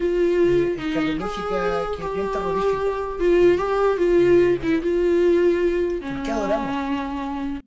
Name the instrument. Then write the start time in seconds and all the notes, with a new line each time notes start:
viola
0.00 F4
0.77 D#4
1.20 G#4
2.01 G4
3.19 F4
3.58 G4
3.97 F4
4.62 E4
4.81 F4
6.01 C#4